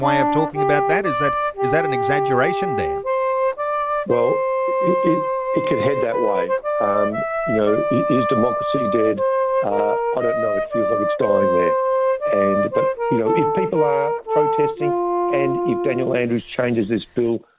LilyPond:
\new Staff \with { instrumentName = "saxophone" } { \time 4/4 \tempo 4 = 118 d'4 g'4 d''4 g'4~ | g'2 c''4 d''4 | c''1 | b'8. c''16 d''4 e''4 d''4~ |
d''2 c''4 ais'4 | dis''4 d''4 c''2 | d''4 c''8 ais'8 a'4 ais'4 | a'4 f'2. | }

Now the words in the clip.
way of talking about that? Is that is that an exaggeration, Dan? Well, it, it, it could head that way. Um, you know, is democracy dead? Uh, I don't know. It feels like it's dying there. And but you know, if people are protesting, and if Daniel Andrews changes this bill,